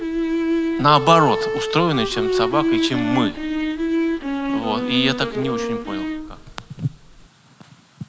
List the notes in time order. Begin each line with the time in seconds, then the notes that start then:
0.00 E4
0.85 A4
1.90 G4
2.12 F#4
2.51 E4
2.90 D4
3.36 D#4
3.77 E4
4.21 C#4
4.62 B3
5.20 A#3
5.32 G#3
5.42 A#3
5.85 D#4